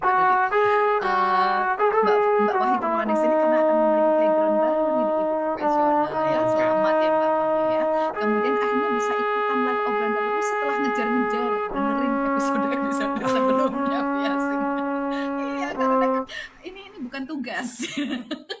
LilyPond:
\new Staff \with { instrumentName = "trombone" } { \time 4/4 \tempo 4 = 118 fis'4 gis'4 fis'4. gis'16 a'16 | gis'4 fis'8 e'8 dis'2~ | dis'2. d'4 | dis'1 |
gis'1~ | gis'2. cis'4~ | cis'2 c'4 cis'4~ | cis'2. c'4 | }